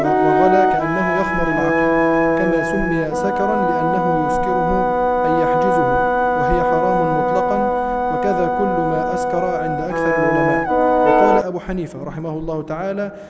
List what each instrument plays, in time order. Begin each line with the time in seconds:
0.00 bassoon D#4, horn F#4, saxophone B4, flute F#5
0.78 horn E4, bassoon E4, flute G#5
1.54 bassoon E3
3.04 bassoon B3, horn D#4, flute F#5
9.89 bassoon E3, horn E4, flute G#5
10.64 bassoon B3, horn D#4, flute F#5
11.03 saxophone A4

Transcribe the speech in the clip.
وغلى كأنه يخمر العقل. كما سمي سكرا لأنه يسكره أي يحجزه. وهي حرام مطلقا وكذا كل ما أسكر عند أكثر العلماء. وقال أبو حنيفة رحمه الله تعالى